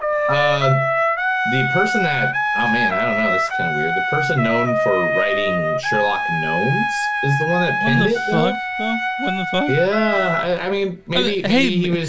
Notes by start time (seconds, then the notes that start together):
0.00 D5
0.60 E5
1.17 F#5
2.33 G#5
2.90 E5
3.50 F#5
4.37 E5
4.66 D#5
5.82 G#5
8.14 F#5
9.90 E5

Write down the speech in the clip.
Uh, the person that oh man, I don't know. This is kind of weird. The person known for writing Sherlock Gnomes is the one that pinned the it. fuck, though? What the fuck? Yeah, I, I mean, maybe, uh, I mean, hey, maybe he was.